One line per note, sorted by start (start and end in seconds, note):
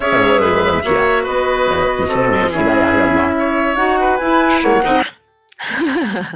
0.00 0.38 C#4
0.00 0.83 G#4
0.00 0.40 C#5
0.00 1.25 E5
0.38 0.80 G#3
0.38 0.82 B4
0.83 1.26 A#3
0.83 2.51 F#4
0.83 1.23 C#5
1.23 2.08 B3
1.23 2.07 B4
1.23 2.51 D#5
2.08 2.49 C4
2.08 2.50 A4
2.50 3.76 C#4
2.50 3.76 E4
2.50 3.34 G#4
2.50 3.75 E5
3.38 4.00 C#5
3.75 4.18 D#4
3.75 4.18 F#4
3.75 4.16 F#5
4.00 4.62 B4
4.16 4.62 E4
4.16 4.81 E4
4.16 4.58 G#5
4.62 4.83 A#3
4.62 4.83 C#5
4.62 5.03 F#5
4.81 5.03 C4
4.81 5.02 D#4
4.81 5.03 D#5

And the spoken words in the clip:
但是我有一个问题啊，呃，你先生是西班牙人吗？是的呀。